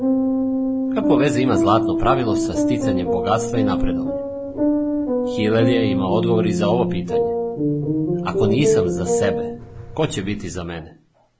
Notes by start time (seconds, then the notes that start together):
0.00 C4
1.01 D4
1.52 E4
2.03 F4
2.25 E4
2.54 D4
2.80 C4
3.05 A#3
3.54 C4
4.04 C#4
4.57 D4
5.06 B3
5.58 C4
6.07 F3
7.09 A#3
7.56 D3
7.84 D#3
8.06 F3
8.33 G3
8.61 A3
8.84 F3
9.05 A#3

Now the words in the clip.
Kako veze ima zlatno pravilo sa sticanjem bogatstva i napredovanjem? Hillel je ima odgovor i za ovo pitanje. Ako nisam za sebe, ko će biti za mene?